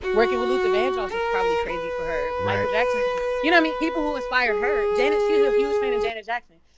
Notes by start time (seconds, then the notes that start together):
0.03 F#4
1.10 A#4
1.68 B4
4.45 G#4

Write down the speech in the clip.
Working with Luther Vandross was probably crazy for her. Right. Michael Jackson, you know what I mean? People who inspire her. Janet, she's a huge fan of Janet Jackson.